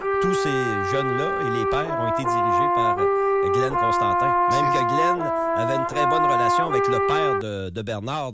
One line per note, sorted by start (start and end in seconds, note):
0.00 1.85 G4
1.87 2.24 E4
2.24 2.97 F4
2.97 3.71 G4
3.72 5.18 F4
5.18 5.92 E4
5.92 6.66 F4
6.69 7.41 G4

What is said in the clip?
tous ces jeunes-là et les pères ont été dirigés par Glenn Constantin. Même que Glenn avait une très bonne relation avec le père de, de Bernard.